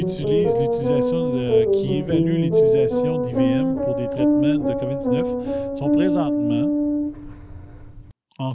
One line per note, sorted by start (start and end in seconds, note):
0.00 0.21 F#3
0.22 0.43 G#3
0.44 0.83 A#3
0.83 1.45 B3
1.48 1.65 A3
1.65 1.86 G3
1.87 2.08 F#3
2.09 2.51 E3
2.51 2.90 A3
2.90 3.32 B3
3.34 3.76 C4
3.76 4.17 C#4
4.17 4.59 D4
4.62 5.03 C#4
5.03 5.45 B3
5.45 5.83 C#4
5.83 7.08 D4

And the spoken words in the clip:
utilisent l'utilisation de, qui évaluent l'utilisation d'IVM pour des traitements de COVID-19 sont présentement en